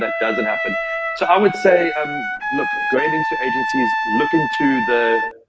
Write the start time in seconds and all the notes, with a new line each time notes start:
0.00 E5
1.21 F#5
2.40 G#5
2.97 A5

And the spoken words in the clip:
that doesn't happen. So I would say, um, look, going into agencies, look into the